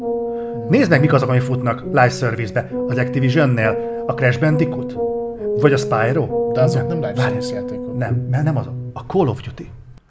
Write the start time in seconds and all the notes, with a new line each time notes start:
0.00 A#3
0.91 B3
1.83 F#3
2.70 B3
3.60 A#3
4.49 B3
4.95 A#3
5.38 G#3
6.28 A#3
7.14 B3
8.08 B2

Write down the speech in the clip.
Nézd meg, mik azok, amik futnak live service-be. Az Activision-nél a Crash Bandicoot? Vagy a Spyro? De azok nem, nem live service játékok. Nem, mert nem azok. A Call of Duty.